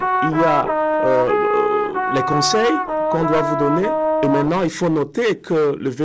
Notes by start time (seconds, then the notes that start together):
0.00 F#4
0.32 E4
0.66 D#4
1.27 G#4
1.94 F#4
2.87 D#4
3.21 E4
3.82 D#4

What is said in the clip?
il y a euh, euh, les conseils qu'on doit vous donner. Et maintenant, il faut noter que